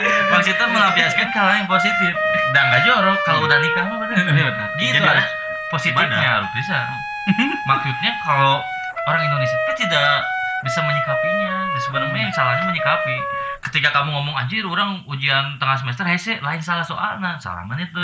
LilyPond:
\new Staff \with { instrumentName = "trumpet" } { \time 4/4 \tempo 4 = 141 d''4 dis''4 f''4 g''4 | f''4 dis''4 f''4 d''4 | ais'4 dis''2.~ | dis''2. gis''4~ |
gis''1 | fis''4 e''4 dis''4 e''4 | fis''4 e''4 dis''4 cis''4 | dis''8 e''16 fis''16 e''4 dis''4 cis''4 | }